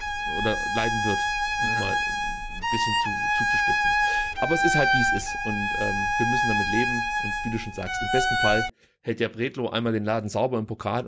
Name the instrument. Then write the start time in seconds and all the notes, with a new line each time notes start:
violin
0.00 G#5
2.61 A#5
3.04 G#5
4.35 G5
5.25 G#5
7.85 F#5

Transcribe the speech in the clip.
oder leiden wird, um Mhm. mal ein bisschen zu, zuzuspitzen. Aber es ist halt, wie es ist und ähm, wir müssen damit leben und wie du schon sagst, im besten Fall hält der Bredlo einmal den Laden sauber im Pokal